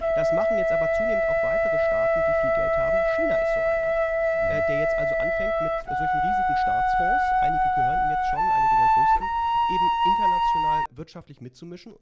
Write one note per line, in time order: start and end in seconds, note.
0.00 5.83 E5
5.85 8.35 F#5
8.35 9.19 A5
9.20 10.86 A#5